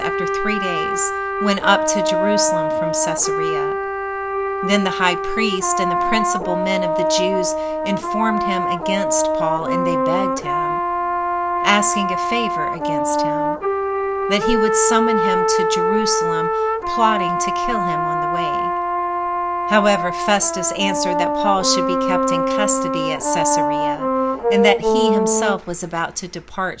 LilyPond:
\new Staff \with { instrumentName = "trombone" } { \time 4/4 \tempo 4 = 75 g'2 dis'2 | g'2. f'4 | dis'2 f'4 dis'4 | c'4 f'2. |
d'4 g'4 a'2~ | a'4 f'2.~ | f'4. e'8 d'4 c'4~ | c'4 d'4 c'8 ais8 a4 | }